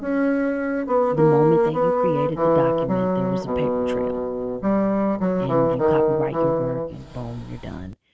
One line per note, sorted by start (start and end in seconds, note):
0.00 0.86 C#4
0.86 1.15 B3
1.15 1.72 A#3
1.72 2.30 B3
2.35 2.87 E3
2.87 3.44 F#3
3.44 4.60 B2
4.62 5.19 G3
5.19 5.47 F#3
5.47 5.76 E3
5.78 6.31 D#3
6.31 6.89 E3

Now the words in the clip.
The moment that you created the document, there was a paper trail and you copyright your work and boom you're done